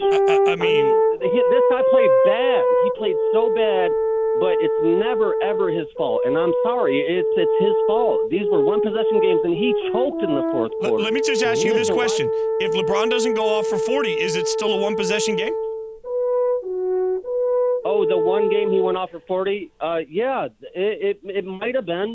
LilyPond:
\new Staff \with { instrumentName = "horn" } { \time 4/4 \tempo 4 = 101 g'4 a'4 b'4 c''4 | b'4 a'2.~ | a'2 b'2 | a'2 gis'4 a'4 |
gis'8 fis'8 e'4 a'2~ | a'1~ | a'2. b'4 | fis'4 b'4 a'2 | }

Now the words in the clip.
I, I mean, he- this guy played bad. He played so bad, but it's never ever his fault. And I'm sorry, it's it's his fault. These were one possession games, and he choked in the fourth quarter. let me just ask you this question: If LeBron doesn't go off for 40, is it still a one possession game? Oh, the one game he went off for forty. Uh, yeah, it, it it might have been.